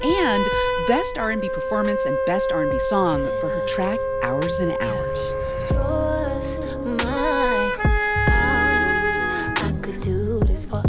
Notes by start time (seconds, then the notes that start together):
0.00 B4
1.29 C5
7.14 B4
7.77 G#4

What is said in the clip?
and Best R&B Performance and Best R&B Song for her track "Hours and Hours." Yours, mine, ours. I could do this for